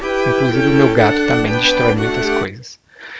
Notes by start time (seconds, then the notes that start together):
0.00 E4 G4 B4 G5
0.48 C#4 E4 A4
0.97 D4 F#5
1.46 B3 B4 G5
1.96 A3 F#4 F#5
2.22 G4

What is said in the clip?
Inclusive o meu gato também destrói muitas coisas.